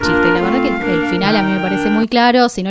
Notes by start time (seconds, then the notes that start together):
0.00 A#3 D4 F4 A#4
0.39 A3 C4 F5
0.80 A#3 D4 A#4
1.22 D#3 D#4 G5
1.63 D4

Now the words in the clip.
chiste. Y la verdad que el, el final a mí me parece muy claro, si no